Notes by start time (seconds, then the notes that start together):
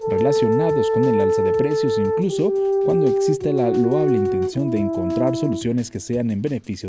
0.00 A4
2.28 G4
3.39 F#4
4.53 E4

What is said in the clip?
relacionados con el alza de precios, incluso cuando exista la loable intención de encontrar soluciones que sean en beneficio